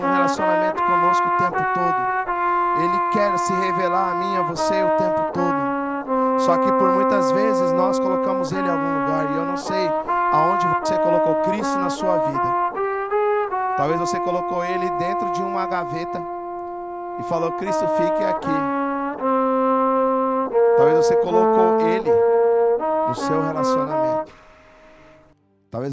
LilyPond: \new Staff \with { instrumentName = "trombone" } { \time 4/4 \tempo 4 = 79 cis'8 dis'8 f'4 fis'4 f'4~ | f'2 dis'4 cis'4 | c'2.~ c'16 cis'8.~ | cis'8. dis'8 f'4 dis'4 cis'8 dis'16~ |
dis'16 f'8 g'8 gis'8 fis'8 f'4.~ f'16~ | f'2.~ f'16 dis'8.~ | dis'16 cis'4 c'4.~ c'16 ais4 | a4 ais4 dis'8 cis'8 c'8 dis'8 | }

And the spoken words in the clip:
um relacionamento conosco o tempo todo. Ele quer se revelar a mim, a você o tempo todo. Só que por muitas vezes nós colocamos ele em algum lugar e eu não sei aonde você colocou Cristo na sua vida. Talvez você colocou ele dentro de uma gaveta e falou: Cristo, fique aqui. Talvez você colocou ele no seu relacionamento. Talvez